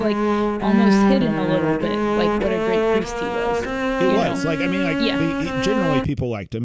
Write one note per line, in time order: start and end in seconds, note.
0.00 0.60 G#3
0.61 1.20 G3
1.20 1.80 D#3
1.80 2.41 G#3
2.43 3.02 A3
3.02 3.63 A#3
3.64 4.25 C4
4.26 5.45 C#4
5.45 6.04 C4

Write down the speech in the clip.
like almost hidden a little bit like what a great priest he was. It was know? like I mean, like Yeah. generally people liked him.